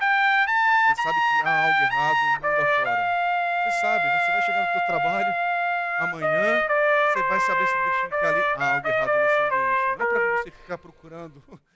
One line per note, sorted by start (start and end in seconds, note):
0.00 0.47 G5
0.47 0.94 A5
0.97 1.44 A#5
1.45 1.90 G5
1.90 2.38 A#5
2.42 2.85 D5
2.85 6.18 F5
6.21 6.68 D#5
6.68 7.15 D5
7.15 8.10 C5
8.11 8.58 D5
8.59 8.83 F5
8.84 9.05 D#5
9.05 9.50 D5
9.50 9.98 C5
10.00 10.47 A#4